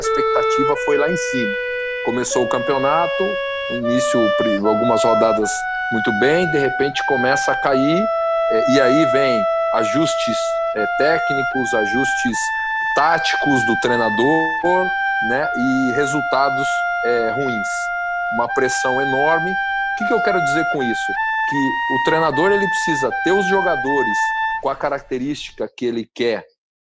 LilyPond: \new Staff \with { instrumentName = "clarinet" } { \time 4/4 \tempo 4 = 78 a'4 b'2 cis''4~ | cis''4 d''4 e''4 fis''4~ | fis''4 g''4 e''2~ | e''2 f''4 g''4 |
a''4 g''4 a''4 g''4 | f''1 | g''2 f''4 g''8 a''8 | ais''4 a''4 g''4 a''4 | }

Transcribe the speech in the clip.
expectativa foi lá em cima. começou o campeonato, o início, algumas rodadas muito bem, de repente começa a cair, é, e aí vem ajustes é, técnicos, ajustes táticos do treinador, né, e resultados é, ruins. Uma pressão enorme. O que, que eu quero dizer com isso? Que o treinador ele precisa ter os jogadores com a característica que ele quer